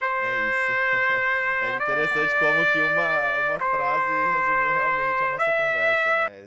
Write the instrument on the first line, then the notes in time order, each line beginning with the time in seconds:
trumpet
0.01 C5
1.79 D5
3.59 C5
5.38 E5